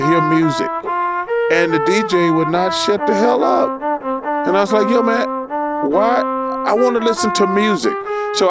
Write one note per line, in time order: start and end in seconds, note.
0.00 0.41 F4
0.41 0.84 E4
0.86 1.27 F4
1.27 1.69 A#4
1.69 2.10 A4
2.10 2.53 F4
2.55 2.97 E4
2.97 3.38 D4
3.38 3.79 C4
3.79 4.00 D4
4.01 4.22 C4
4.24 4.66 D4
4.66 5.48 C4
5.48 5.90 D4
5.92 6.75 C4
6.75 6.96 G4
6.98 7.16 E4
7.16 7.80 F4
7.83 8.05 G4
8.05 8.47 G#4